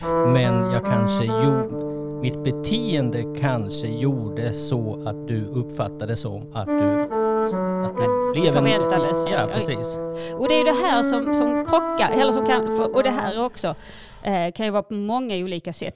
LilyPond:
\new Staff \with { instrumentName = "bassoon" } { \time 4/4 \tempo 4 = 144 e4 fis4 g4 a4 | d1~ | d1~ | d1 |
d'4 a4 fis4 b4 | e1~ | e4 b4 cis'4 d'4 | e'4 a2 gis4 | }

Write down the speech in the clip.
Men jag kanske jo, mitt beteende kanske gjorde så att du uppfattade som att du, att du blev förväntades en... Ja, att precis. Och det är det här som, som krockar, eller som kan, och det här också eh, kan ju vara på många olika sätt.